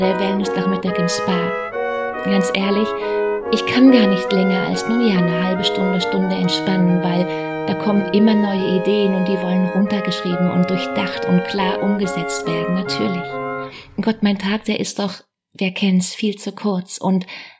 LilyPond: <<
  \new Staff \with { instrumentName = "trumpet" } { \time 4/4 \tempo 4 = 140 b'4 cis''4 dis''4 e''4 | fis''4 dis''4 cis''4 b'4 | cis''4 dis''4 f''4 fis''4 | dis''4 f''4. fis''4. |
g''2. ais''4 | gis''2. dis''4 | f''2 g''4 gis''8 fis''8 | f''4 dis''4 f''2 | }
  \new Staff \with { instrumentName = "horn" } { \time 4/4 fis'2 b'2 | cis''4 b'4 gis'2 | fis'2 gis'4 fis'4~ | fis'4 b'4 ais'2~ |
ais'1 | c''1 | cis''2. c''4 | gis'1 | }
  \new Staff \with { instrumentName = "trombone" } { \time 4/4 dis'4 cis'4 gis'2 | fis'2 e'4 dis'4 | cis'4 b2 cis'4 | dis'2 d'4 dis'4~ |
dis'1~ | dis'2. gis'4~ | gis'2 ais'4 dis'4 | cis'4 c'4 cis'4 c'4 | }
  \new Staff \with { instrumentName = "tuba" } { \time 4/4 b4 ais4 gis2 | ais4 b4 cis'4 gis4 | ais4 b4 gis4 ais4 | b4 gis4 ais4 dis4~ |
dis2~ dis8 f8 g4 | gis1 | cis'4 c'4 ais4 gis4 | cis'4 gis4 cis2 | }
>>